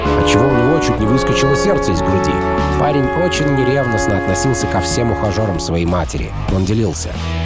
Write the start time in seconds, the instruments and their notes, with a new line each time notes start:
0.00 bassoon D4, trombone F4, horn G#4, oboe B4
0.51 horn F#4, trombone F#4
0.98 bassoon F3, trombone C#4, horn G#4, oboe C#5
1.95 bassoon F#3, horn F#4, oboe A4
2.91 bassoon C#3, oboe G#4
3.83 horn F4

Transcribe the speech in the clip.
отчего у него чуть не выскочило сердце из груди. Парень очень неревностно относился ко всем ухажерам своей матери. Он делился.